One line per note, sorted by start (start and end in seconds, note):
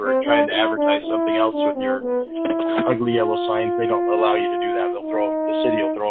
0.04 0.24 C4
0.24 0.49 D4
0.51 0.76 E4
0.76 1.01 D4
1.02 1.52 E4
1.52 1.74 D4
1.74 1.99 C4
2.01 2.26 B3
2.26 3.00 E4
3.00 4.98 F4
4.98 5.98 D#4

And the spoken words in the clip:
were trying to advertise something else with your ugly yellow signs they don't allow you to do that. They'll throw the city will throw